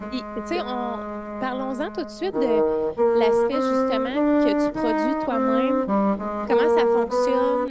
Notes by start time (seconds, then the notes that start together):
0.00 G#3
2.32 D#3
2.96 A#3
3.50 C4
4.13 D4
4.73 D#4
5.30 C4
5.86 G3
6.18 G#3
6.47 A#3
7.08 B3